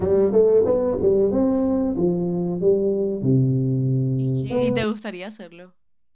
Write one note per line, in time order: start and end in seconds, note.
0.00 0.32 G3
0.32 0.64 A3
0.65 0.97 B3
1.01 1.31 G3
1.31 1.96 C4
1.96 2.60 F3
2.60 3.22 G3
3.22 4.50 C3
4.50 4.82 B3